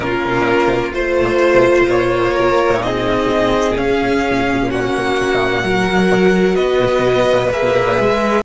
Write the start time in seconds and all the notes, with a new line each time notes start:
0.00 A#3 C#4 F4 A#4
0.92 A3 F4 C5
1.88 A#3 C#5
2.32 A#4
2.78 C4 D#4 D#5
2.85 G#4
3.75 C#4 F5
4.70 A#3 F#4 F#5
5.62 F#3 F#4 A#4
6.55 B3 B4 D#5
7.50 A#3 G#4 E5
7.99 G#3